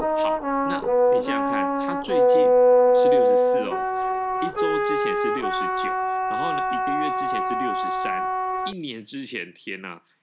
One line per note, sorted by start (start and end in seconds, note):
0.00 0.41 D#4
0.41 0.82 C#4
0.84 1.23 B3
1.23 2.06 C#4
2.06 3.70 B3
3.70 4.53 F#4
4.56 5.39 G#4
5.42 8.73 F#4